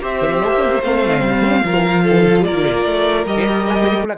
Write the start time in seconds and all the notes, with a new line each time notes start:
0.00 C4 G4 C5 E5
0.45 A#3
0.82 A3 C4 F5
1.20 G3
1.64 F3 F4 A#4
2.04 A4
2.43 A#3 A#4 D5
2.85 A3
3.25 G3 G4 D#5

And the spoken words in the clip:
Pero No Country for Men, junto con True Grit, es la película